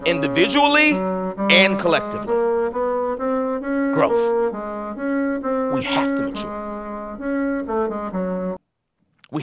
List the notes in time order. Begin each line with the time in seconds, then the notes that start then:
0.00 C#3
0.89 F#3
1.36 G3
1.83 G#3
2.26 A#3
2.71 B3
3.18 C4
3.60 C#4
4.07 A#3
4.51 G#3
4.95 C#4
5.42 C4
5.83 C#4
6.34 G#3
7.18 C#4
7.67 A3
7.88 G#3
8.11 F#3